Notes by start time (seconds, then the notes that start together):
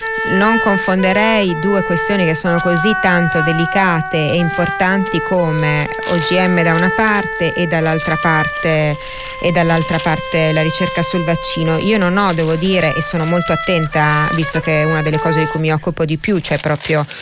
0.00 A4
0.97 B4
1.47 A4
2.43 F#4
4.37 G4
4.89 A4
5.37 B4
5.85 A4
7.79 D5
8.78 C5
12.65 D5
13.15 E5
13.91 D5
14.40 C#5
14.53 B4
14.62 C#5
15.12 A4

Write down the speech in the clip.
non confonderei due questioni che sono così tanto delicate e importanti come OGM da una parte e dall'altra parte, e dall'altra parte la ricerca sul vaccino. Io non ho, devo dire, e sono molto attenta, visto che è una delle cose di cui mi occupo di più, cioè proprio